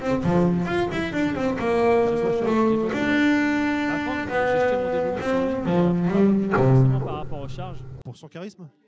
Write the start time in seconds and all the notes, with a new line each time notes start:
0.00 C4
0.23 F3
0.65 F4
0.91 E4
1.12 D4
1.35 C4
1.58 A#3
2.45 A3
2.92 D4
4.28 B3
5.20 C4
5.65 F3
6.08 G3
6.57 C3